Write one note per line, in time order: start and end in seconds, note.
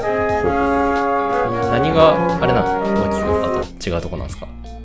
0.00 0.44 C4
0.00 1.52 G#4
0.00 0.43 D#5
0.00 0.44 G#5
0.44 1.29 C#4
0.44 1.94 C#5
0.44 1.51 F5
1.30 1.52 B3
1.52 1.70 A#3
1.52 3.22 C#4
1.52 1.95 F#5
1.70 1.91 G#3
1.93 2.14 F#3
1.93 2.37 B4
1.93 2.39 G#5
2.15 2.37 F3
2.37 2.80 F#3
2.37 3.22 A#4
2.37 2.79 F#5
2.79 3.22 G3
2.79 3.64 D#5
3.22 3.64 G#3
3.22 3.64 C4
3.22 3.44 G#4
3.44 3.64 F#4